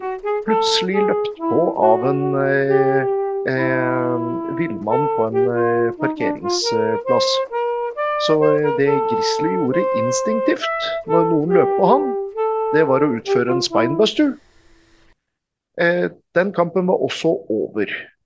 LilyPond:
\new Staff \with { instrumentName = "saxophone" } { \time 4/4 \tempo 4 = 136 fis'8 gis'8 a'4 gis'4 e'4 | fis'2 g'2 | e'2. a'4 | g'8 f'4 dis'8 d'8 f'8 ais'4 |
c''4 ais'4 d''4 c''8 ais'8 | a'2 c''2 | e''4 a'4 g'2 | a'2 g'8 f'8 e'4 | }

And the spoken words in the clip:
Plutselig løpt på av en eh, eh, villmann på en eh, parkeringsplass. Så eh, det Grizzly gjorde instinktivt når noen løp på han, det var å utføre en spinebuster. Eh, den kampen var også over.